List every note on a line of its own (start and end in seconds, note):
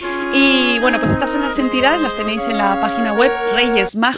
0.00 0.80 C#4
0.00 0.78 F4
0.00 1.19 G#4
0.00 0.76 C#5
0.78 1.54 C4
0.78 1.54 D#4
0.78 2.34 D#5
1.19 1.56 A#4
1.54 2.32 G#3
1.54 3.10 G#4
1.54 2.34 C5
2.35 3.12 C#4
2.35 3.89 C#5
2.35 3.11 F5
3.11 3.89 A#3
3.11 3.89 A#4
3.11 3.89 F#5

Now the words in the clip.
Y bueno, pues estas son las entidades, las tenéis en la página web